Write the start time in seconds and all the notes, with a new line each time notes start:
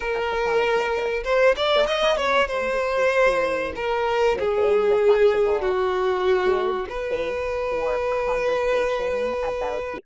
0.00 A#4
1.24 C5
1.56 D5
1.86 D#5
2.16 C#5
2.47 C5
3.75 A#4
4.39 G#4
5.61 F#4
6.89 B4